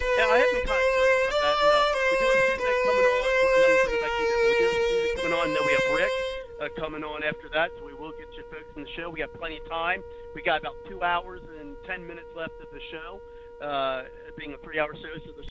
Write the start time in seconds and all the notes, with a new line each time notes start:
0.00 B4
0.67 C5
1.30 D5
1.93 C5
2.58 B4
3.22 C5
3.86 A#4
5.16 C5
6.43 A#4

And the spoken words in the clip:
yeah, I have been kind of curious about that. And uh, we do have Suzette coming on, and I'm going to bring it back to you, Deb. But we do have Suzette coming on, and then we have Rick uh, coming on after that. So we will get you folks in the show. We got plenty of time. We got about two hours and 10 minutes left of the show uh, being a three-hour show, so there's